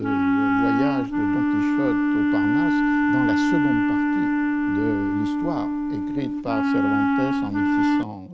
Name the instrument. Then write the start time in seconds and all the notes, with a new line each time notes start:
clarinet
0.00 C#4
1.08 D4
6.44 C#4
7.50 D4